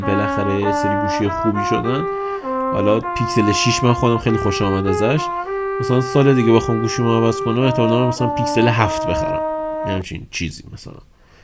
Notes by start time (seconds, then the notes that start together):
0.01 C#4
0.63 D4
1.25 E4
1.54 F4
1.83 G4
2.42 C4
3.02 F4
4.26 G4
4.84 G#4
5.15 F4
5.46 G4
7.58 D#4
8.17 D4
8.79 D#4